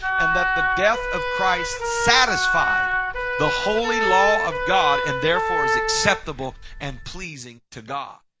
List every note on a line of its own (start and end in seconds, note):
0.00 0.89 F#4
0.93 1.79 B4
1.79 2.24 A#4
2.25 3.14 F#4
3.14 3.80 B4
3.83 4.50 A4
4.50 5.33 B4
5.33 6.22 A4